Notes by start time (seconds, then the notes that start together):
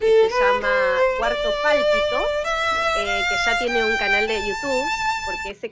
0.01 A4
0.30 B4
0.62 C5
1.22 D5
2.44 E5
3.04 F5
3.67 G5
4.27 A5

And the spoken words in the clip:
que se llama Cuarto Pálpito, eh, que ya tiene un canal de YouTube, porque ese